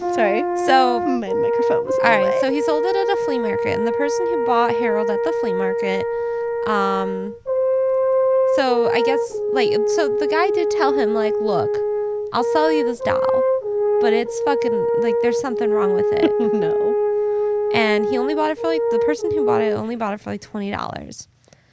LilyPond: \new Staff \with { instrumentName = "horn" } { \time 4/4 \tempo 4 = 97 f'2 ais'4 c''4 | ais'1~ | ais'1 | c''2 ais'4 gis'4~ |
gis'1 | ais'4 c''4 gis'4 ais'4~ | ais'4 gis'2.~ | gis'2 ais'4 gis'4 | }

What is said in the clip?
Sorry, So, my microphone was. All way. So he sold it at a flea market, and the person who bought Harold at the flea market, um, so I guess like so the guy did tell him like, look, I'll sell you this doll, but it's fucking like there's something wrong with it. no. and he only bought it for like the person who bought it only bought it for like twenty dollars.